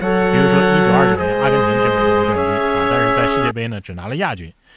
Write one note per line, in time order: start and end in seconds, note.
0.00 1.18 F#3
0.00 1.17 A4
0.00 1.17 C#5
0.00 1.18 F#5
1.17 2.35 G#3
1.17 3.51 G#4
1.17 2.34 C5
1.17 2.36 D#5
2.34 3.51 C#4
2.34 3.51 C#5
2.34 3.51 E5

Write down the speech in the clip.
比如说一九二九年，阿根廷是美洲杯冠军啊，但是在世界杯呢只拿了亚军；